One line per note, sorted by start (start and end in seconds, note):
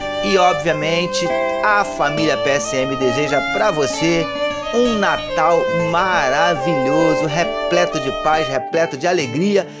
0.00 0.64 D5
0.66 1.98 C5
2.00 2.64 D5
2.64 3.29 D#5
3.29 3.62 F5
3.62 3.95 D#5
3.97 4.62 D5
4.62 5.28 D#5
5.28 5.94 C5
5.96 6.60 D5
6.60 7.26 C5
7.27 7.92 D5
7.92 8.57 D#5